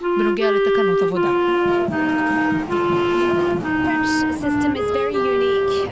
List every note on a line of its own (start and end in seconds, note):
0.00 0.38 F4
0.38 1.13 G4
1.13 1.88 F4
1.88 2.64 D#4
2.68 3.61 F4
3.61 4.37 D#4
4.38 4.74 D4
4.74 5.12 G#4
5.12 5.88 G4